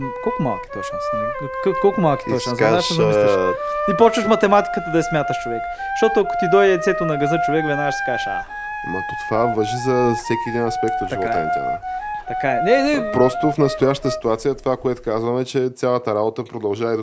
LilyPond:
\new Staff \with { instrumentName = "flute" } { \time 4/4 \tempo 4 = 135 b'4. cis''8 d''4 c''4~ | c''4 b'2 c''4 | d''4 e''4 f''2~ | f''4 g''4 f''4 dis''4 |
f''4 g''2 gis''4~ | gis''4 f''8 fis''8 gis''4 ais''8 gis''8 | fis''4 f''4. fis''8 gis''8 fis''8 | f''4 dis''4 f''8 dis''8 cis''8 dis''8 | }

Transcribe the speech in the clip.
колко малък е този шанс. Нали? Колко малък е този шанс. Веднага ще кажеш, замислиш. а, И почваш математиката да я смяташ човек. Защото ако ти дойде яйцето на газа човек, веднага ще кажеш, а, Ма то това въжи за всеки един аспект от Така живота е, да. Тяна. така е. Не, не, Просто в настоящата ситуация това, което казваме, че цялата работа продължава и до